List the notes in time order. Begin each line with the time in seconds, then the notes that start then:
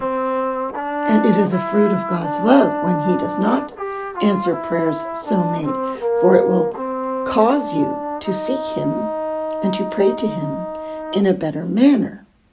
0.00 C4
0.75 D4
1.50 E4
2.21 D4
3.77 G4
4.15 F4
4.51 E4
5.24 D4
5.64 C4
5.98 A#3
6.76 C4
7.48 D4
8.23 D#4